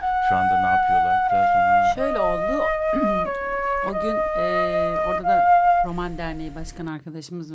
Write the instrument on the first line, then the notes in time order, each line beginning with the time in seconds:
flute
0.00 F#5
1.28 F5
1.96 D#5
3.25 C#5
3.91 D#5
5.22 F5